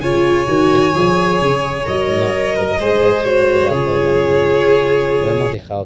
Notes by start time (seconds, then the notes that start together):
0.00 C#3 F4 C#5 G#5
0.46 D#3 F#4
0.93 F3 G#4
1.41 C#3
1.84 F#3 A#4 D#5
2.56 A#4
2.78 G#3 G#4 C5
3.24 F#4 C#5
3.69 C#3 F4 G#4